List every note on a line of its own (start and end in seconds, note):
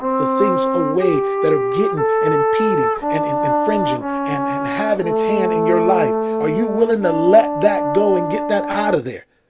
0.00 0.98 C4
0.98 1.97 G4
1.97 2.97 A4
3.00 3.99 D4
3.99 4.99 C#4
5.00 6.98 A3
6.98 8.98 D4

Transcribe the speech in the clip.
the things away that are getting and impeding and, and infringing and, and having its hand in your life? Are you willing to let that go and get that out of there?